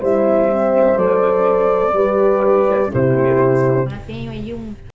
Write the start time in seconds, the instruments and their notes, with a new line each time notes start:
0.00 tuba G3, horn E4 C5, flute E5
0.49 horn C4
0.96 tuba F#3, horn A4, flute D5
1.92 tuba G3, horn G4 B4
2.91 tuba C3, horn E4 G4, flute C5